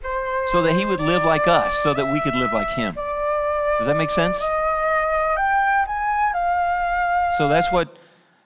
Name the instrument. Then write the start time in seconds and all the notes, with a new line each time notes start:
flute
0.03 C5
0.98 D5
1.94 E5
2.95 D5
4.39 D#5
5.36 G5
5.86 G#5
6.33 F5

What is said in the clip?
so that he would live like us, so that we could live like him. Does that make sense? So that's what,